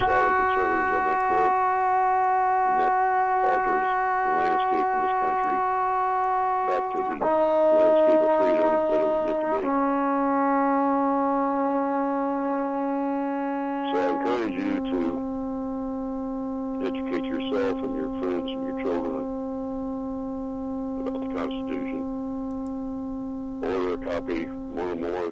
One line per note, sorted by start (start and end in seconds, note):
0.00 7.18 F#4
7.22 9.61 D#4
9.61 14.40 C#4
14.40 25.19 C4